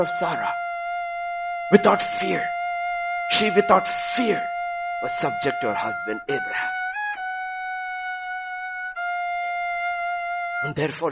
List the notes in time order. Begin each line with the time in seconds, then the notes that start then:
0.00 F5
6.27 F#5
6.93 G#5
7.16 F#5
8.95 F5